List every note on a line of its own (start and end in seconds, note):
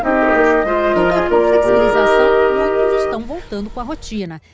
0.00 0.33 C4
0.00 0.63 D#4
0.00 0.66 G4
0.00 1.29 D#5
0.33 0.64 A#3
0.64 0.94 G#3
0.64 1.60 F4
0.64 0.95 C5
0.94 1.26 F3
0.94 1.11 A#4
1.15 1.29 G#4
1.29 1.60 A#3
1.29 3.19 A#4
1.29 1.92 D5
1.61 1.91 A#2
1.61 1.77 G4
1.77 1.93 G#4
1.91 3.17 D#3
1.91 3.19 G4
1.91 3.19 D#5